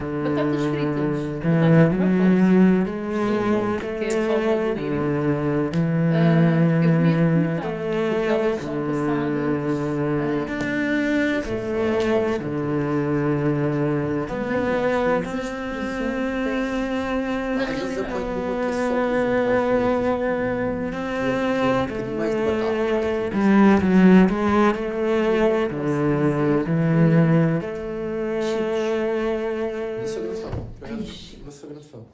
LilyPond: \new Staff \with { instrumentName = "cello" } { \time 4/4 \tempo 4 = 63 d4. e8 fis4 gis4 | a4 d4 e2 | a4 d2 d'4 | a4 d2 b4 |
c'2. b4~ | b2 c'4 a4~ | a8 g8 fis8 gis8 a4 d4 | e4 a2. | }